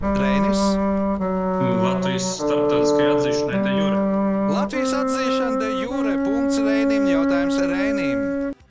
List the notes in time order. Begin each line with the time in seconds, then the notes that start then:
0.01 G3
1.18 F#3
2.37 D3
3.50 G3
4.71 C4
5.88 C#4